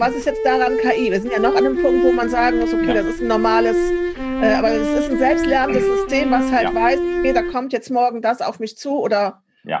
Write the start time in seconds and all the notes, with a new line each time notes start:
0.00 A#4
0.26 A4
1.26 G4
1.74 F4
2.21 E4
3.18 F4
4.16 C4
4.64 D4
5.09 E4
5.62 G4
6.07 C4
6.57 F4